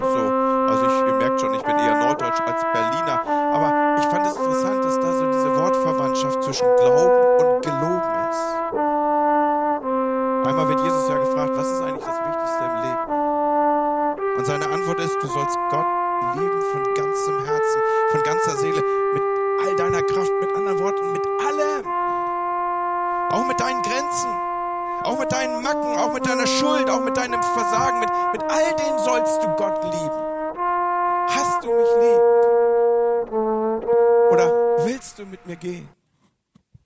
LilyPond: \new Staff \with { instrumentName = "trombone" } { \time 4/4 \tempo 4 = 55 c'4. d'8 e'4 d'4 | c'2 b4 e'4 | d'4 c'2 e'4 | d'4 g'4 f'4 g'4 |
a'4 g'2. | f'2. dis'8 d'8 | c'4 f'4 dis'2 | f'4 ais4. a8 ais4 | }